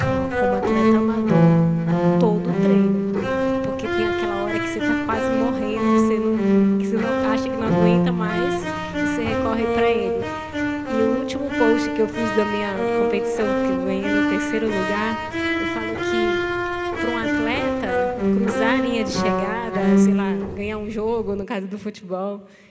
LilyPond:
\new Staff \with { instrumentName = "double bass" } { \time 4/4 \tempo 4 = 94 c'8 b8 a4 e4 f4 | g4 c'4 f'4 e'8 d'8 | c'4 a4 g4 c'4 | f4 f'8 dis'8 d'8 c'8 ais4 |
dis'8 d'8 c'4 d'4 dis'4 | ais4 c'4 d'4 dis'4 | e'4 f'4. e'8 d'8 c'8 | b8 g8 c'4 fis4 g4 | }